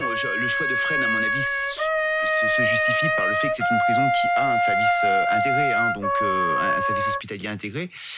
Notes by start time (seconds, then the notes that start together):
0.00 C#5
1.77 D#5
3.59 F5
6.02 C#5